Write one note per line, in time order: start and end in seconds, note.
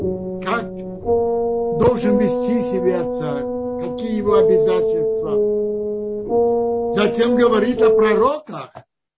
0.00 1.00 F#3
1.05 2.01 A#3
2.01 4.26 B3
4.27 5.25 A3
5.25 6.25 G#3
6.29 7.26 A#3
7.26 7.76 B3
7.76 8.26 A3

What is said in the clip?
как должен вести себя царь, какие его обязательства. Затем говорит о пророках